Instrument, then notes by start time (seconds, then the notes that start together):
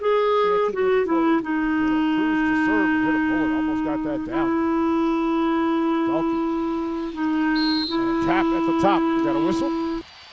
clarinet
0.00 G#4
0.72 F#4
1.05 E4
1.42 D#4
4.29 E4
7.13 D#4
7.87 E4